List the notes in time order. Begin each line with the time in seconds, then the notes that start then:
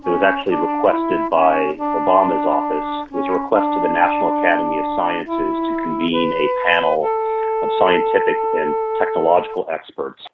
0.00 C#4
0.47 D4
0.88 E4
1.30 C#4
1.75 D4
3.08 C#4
3.49 D4
5.23 E4
6.11 B4
6.98 A4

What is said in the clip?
It was actually requested by Obama's office. It was a request to the National Academy of Sciences to convene a panel of scientific and technological experts.